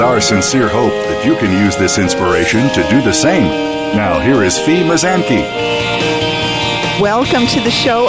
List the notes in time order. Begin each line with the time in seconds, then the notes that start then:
0.00 F3 G#4 C#5 F5
0.27 F#3
0.48 G#3 C5 D#5
1.48 C#4 F5
1.54 C#5
2.02 C4 A#4 G5
2.27 A#3
2.51 C4 D#4 C5 G#5
2.80 D4
3.00 D#4 A#4 G5
3.51 D4
4.01 C4 C5 G#5
4.51 A#3 G4 G5
5.02 G#3 C5 F5
5.52 A#3 D4 A#4
6.00 D#3 D#4 G5
6.51 D4